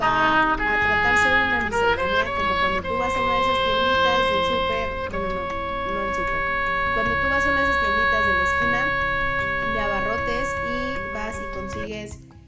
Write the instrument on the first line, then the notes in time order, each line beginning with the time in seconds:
oboe
0.01 D#4
0.58 G#4
1.71 A#4
1.97 C5
2.24 C#5
2.83 C5
5.11 C#5